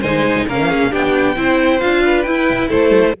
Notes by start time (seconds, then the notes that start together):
0.00 G#3 D#4 C5 G#5
0.47 A#3 C#4 A#4 F5
0.69 G#4
0.90 B3 D4 G4 G5
1.36 C4 E4 C5
1.80 D4 F4 F5
2.04 B4
2.22 E4 G5
2.68 A3 A4 C5